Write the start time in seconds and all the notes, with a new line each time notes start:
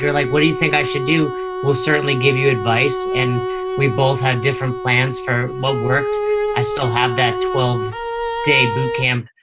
0.00 F#4
5.67 G#4
6.82 F#4
7.91 A#4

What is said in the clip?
you're like, what do you think I should do? We'll certainly give you advice. And we both have different plans for what worked. I still have that 12 day boot camp